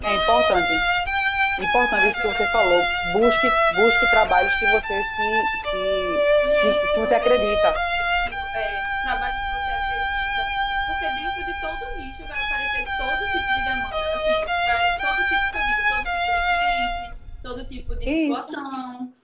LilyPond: \new Staff \with { instrumentName = "violin" } { \time 4/4 \tempo 4 = 112 dis''4 f''4 g''4 gis''4 | f''2 e''4 f''4 | g''4 a''4. d''4.~ | d''4. dis''4 f''4 g''8~ |
g''1~ | g''2. gis''4 | g''2 dis''4 f''4 | g''4 gis''4 f''2 | }